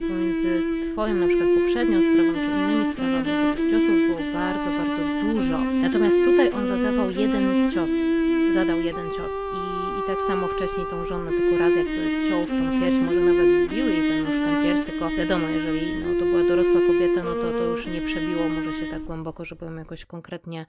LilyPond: \new Staff \with { instrumentName = "viola" } { \time 4/4 \tempo 4 = 101 e'4.~ e'16 f'4~ f'16 e'4 | d'4 c'8 d'8 e'4 d'4~ | d'4 c'4 f'4 b4 | c'4 e'2 g'4~ |
g'2. f'4 | dis'4 c'4 f'4 dis'4 | d'4 dis'2 f'4~ | f'4 ais4 dis'2 | }